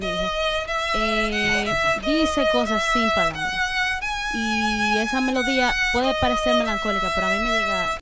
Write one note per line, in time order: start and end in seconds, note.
0.01 0.67 D#5
0.67 1.31 E5
1.31 1.65 F#5
1.65 1.98 E5
2.02 2.66 D#5
2.66 3.32 E5
3.34 4.01 F#5
4.01 5.34 G#5
5.34 6.01 F#5
6.03 6.65 D#5
6.65 7.98 E5